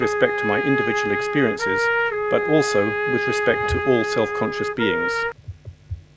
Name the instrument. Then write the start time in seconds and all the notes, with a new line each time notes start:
trumpet
0.00 G#4
1.59 A#4
2.11 G#4
4.78 A#4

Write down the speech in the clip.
respect to my individual experiences, but also with respect to all self conscious beings.